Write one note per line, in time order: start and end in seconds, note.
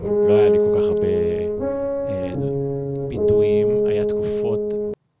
0.02 1.59 G#3
1.59 2.34 C#4
2.34 3.13 C#3
3.16 4.93 G#3